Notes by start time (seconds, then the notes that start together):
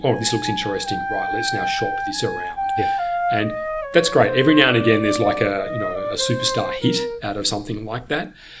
0.00 G#5
0.85 G5
2.11 G#5
2.56 G5
2.98 F5
3.39 D#5
3.81 C#5
4.26 C5
4.66 D5
5.55 D#5
5.95 D5
6.18 C5
6.80 A#4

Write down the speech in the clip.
Oh, this looks interesting. Right, let's now shop this around." Yeah. And that's great. Every now and again, there's like a you know a superstar hit out of something like that.